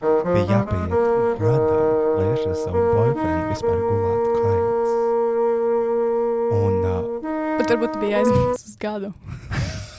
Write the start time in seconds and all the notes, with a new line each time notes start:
0.01 D#3
0.23 F3
0.46 G3
0.65 G#3
0.90 A#3
1.39 D#3
2.71 A#3
3.14 D#4
3.61 A#3
7.21 D#4
8.13 B3